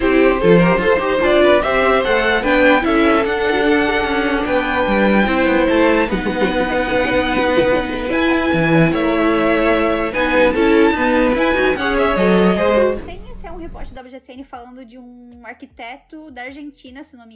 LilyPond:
<<
  \new Staff \with { instrumentName = "violin" } { \time 4/4 \tempo 4 = 148 c''2. d''4 | e''4 fis''4 g''4 e''4 | fis''2. g''4~ | g''2 a''4 fis''4~ |
fis''1 | gis''2 e''2~ | e''4 gis''4 a''2 | gis''4 fis''8 e''8 dis''2 | }
  \new Staff \with { instrumentName = "violin" } { \time 4/4 g'4 a'8 ais'8 c''4. b'8 | c''2 b'4 a'4~ | a'2. b'4~ | b'4 c''2 b'4~ |
b'1~ | b'2 cis''2~ | cis''4 b'4 a'4 b'4~ | b'4 cis''2 c''4 | }
  \new Staff \with { instrumentName = "viola" } { \time 4/4 e'4 f'8 g'8 a'8 g'8 f'4 | g'4 a'4 d'4 e'4 | d'1~ | d'4 e'2 dis'4~ |
dis'1 | e'1~ | e'4 dis'4 e'4 b4 | e'8 fis'8 gis'4 a'4 gis'8 fis'8 | }
  \new Staff \with { instrumentName = "cello" } { \time 4/4 c'4 f4 f'8 dis'8 d'4 | c'4 a4 b4 cis'4 | d'2 cis'4 b4 | g4 c'8 b8 a4 b4~ |
b1 | e'4 e4 a2~ | a4 b4 cis'4 dis'4 | e'8 dis'8 cis'4 fis4 gis4 | }
>>